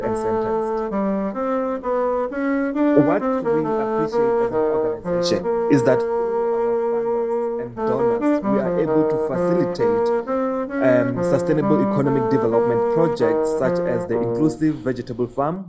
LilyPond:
\new Staff \with { instrumentName = "bassoon" } { \time 4/4 \tempo 4 = 132 a2 g4 c'4 | b4 cis'4 d'4 c'8 ais8 | a4 ais4 dis4 f4 | ais1~ |
ais4 a8 ais8 d'8 g8 f8 dis8~ | dis8 f4 ais4 c'4 cis'8~ | cis'8 f4 g4 a4 ais8~ | ais4 dis4 f4 ais,4 | }